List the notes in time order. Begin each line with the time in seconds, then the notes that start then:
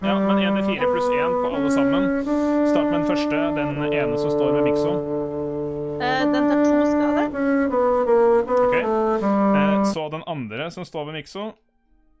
0.01 G3
0.77 B3
1.50 C#4
2.24 D4
3.74 D3
6.17 D4
7.32 C#4
7.69 B3
8.05 A#3
8.46 B3
8.81 A3
9.20 G3